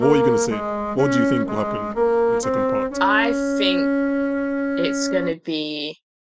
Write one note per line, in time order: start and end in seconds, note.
0.00 0.48 A#3
0.50 0.96 G#3
0.96 1.45 C#4
1.46 1.94 G#3
1.94 2.42 A#3
2.42 2.90 C4
2.90 5.32 C#4